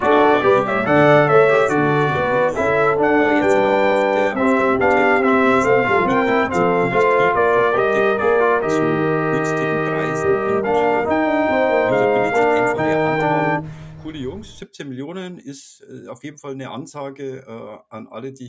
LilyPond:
<<
  \new Staff \with { instrumentName = "trumpet" } { \time 4/4 \tempo 4 = 141 d''4. e''8 fis''4 e''4 | d''2 e''4 fis''4 | g''2~ g''16 e''4 f''8.~ | f''16 e''4 f''4 g''4 f''8.~ |
f''4~ f''16 d''4 dis''4 d''8.~ | d''16 dis''2.~ dis''8.~ | dis''4 f''4 g''2 | f''2 g''2 | }
  \new Staff \with { instrumentName = "horn" } { \time 4/4 a'4 b'8 cis''8 d''4 cis''4 | a'4 b'4 a'2 | b'2~ b'16 g'4.~ g'16~ | g'4~ g'16 c''8 a'8 ais'4 a'8.~ |
a'16 c''4 ais'2~ ais'8.~ | ais'1~ | ais'2. c''4~ | c''4 ais'2. | }
  \new Staff \with { instrumentName = "trombone" } { \time 4/4 fis'4 g'4 a'4. g'8 | fis'2 e'4 d'4~ | d'2~ d'16 c'4 d'8.~ | d'16 c'4. f'4 e'8 c'8.~ |
c'16 f'2 g'4 gis'8 f'16~ | f'16 g'2.~ g'8.~ | g'4 d'4 dis'2~ | dis'4 d'4 dis'4 d'4 | }
  \new Staff \with { instrumentName = "tuba" } { \time 4/4 d'4 g4 d4 a4 | d4 b4 cis'4 d'4 | g2~ g16 c'4 b8.~ | b16 c'4 a8 g16 f16 c'4 f8.~ |
f16 a4 ais4 g4 ais8.~ | ais16 dis2.~ dis8. | g4 ais4 dis'8 d'8 c'8 ais8 | gis4 ais4 dis2 | }
>>